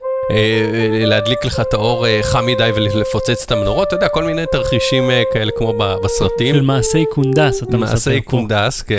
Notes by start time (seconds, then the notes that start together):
0.00 C5
0.51 A#4
0.78 A4
1.00 D5
1.52 C5
3.48 D5
4.44 C5
5.44 A#4
6.68 A4
7.16 G4
7.63 F#4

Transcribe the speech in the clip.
אה, להדליק לך את האור אה, חם מדי ולפוצץ את המנורות, אתה יודע, כל מיני תרחישים אה, כאלה כמו בסרטים. של מעשי קונדס, אתה מספר פה. מעשי קונדס, כן.